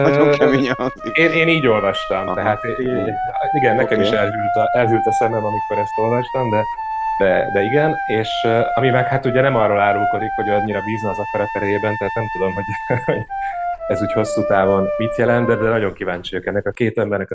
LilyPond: \new Staff \with { instrumentName = "flute" } { \time 4/4 \tempo 4 = 122 cis''2 dis''2~ | dis''4.~ dis''16 e''8 fis''8 g''4 e''16~ | e''8. f''4 g''4 a''4~ a''16~ | a''8. ais''4 a''4 g''4~ g''16~ |
g''8. f''2 e''4 f''16~ | f''8. g''4 a''2~ a''16~ | a''2. g''8 f''8 | e''4 d''2 c''4 | }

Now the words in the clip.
Nagyon kemény én, én így olvastam, Aha. tehát igen, nekem okay. is elhűlt a, elhűlt a szemem, amikor ezt olvastam, de de, de igen, és ami meg hát ugye nem arról árulkodik, hogy annyira bízna az akarat erejében, tehát nem tudom, hogy ez úgy hosszú távon mit jelent, de, de nagyon kíváncsi ennek a két embernek a